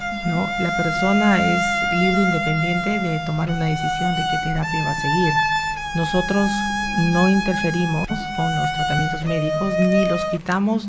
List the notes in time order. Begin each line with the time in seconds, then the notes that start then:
0.00 F5
3.48 F#5
4.62 A5
5.76 G#5
8.08 F#5
9.26 D#5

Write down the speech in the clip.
¿no? La persona es libre independiente de tomar una decisión de qué terapia va a seguir. Nosotros no interferimos con los tratamientos médicos, ni los quitamos,